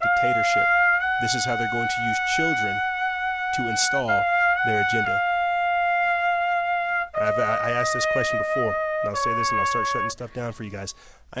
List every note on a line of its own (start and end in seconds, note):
0.00 1.00 F5
1.00 4.05 F#5
4.07 4.55 F5
4.55 5.05 F#5
5.05 7.09 F5
7.13 9.13 D#5
9.13 10.15 C#5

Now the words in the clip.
dictatorship. This is how they're going to use children to install their agenda. I've, I asked this question before, and I'll say this and I'll start shutting stuff down for you guys. I